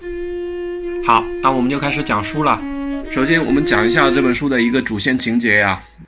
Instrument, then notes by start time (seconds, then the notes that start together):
viola
0.00 F4
1.73 D#4
2.59 C#4
3.05 D#4
3.47 F4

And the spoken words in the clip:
好，那我们就开始讲书了。首先，我们讲一下这本书的一个主线情节呀。